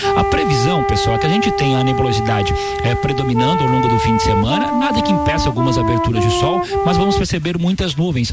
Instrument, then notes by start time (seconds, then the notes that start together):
saxophone
0.01 G4
3.33 A4
4.45 D4
5.54 E4
6.10 F4
6.66 G4